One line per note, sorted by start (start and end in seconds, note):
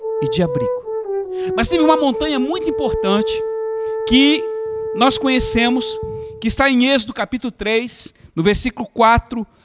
0.00 0.41 A4
0.41 0.83 B4
0.83 1.04 A4
1.04 1.24 G4
1.24 1.66 F#4
1.66 2.08 B4
2.10 2.31 A4
2.31 2.50 G#4
2.50 6.67 A4